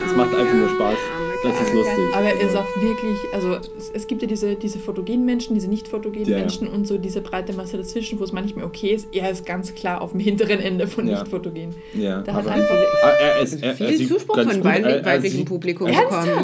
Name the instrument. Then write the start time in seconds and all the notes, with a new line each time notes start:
violin
0.00 F#4
0.91 B4
3.58 A4
12.55 D5